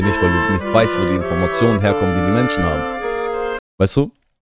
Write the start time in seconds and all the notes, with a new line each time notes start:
0.00 A3 E4 A4 C5
0.58 G3 F4 B4 D5
0.91 F3
1.19 G4 C#5 E5
1.49 E3
1.79 D3 A4 D5 F5
2.11 D4
2.69 C4
2.97 A#3 G#4
3.32 C5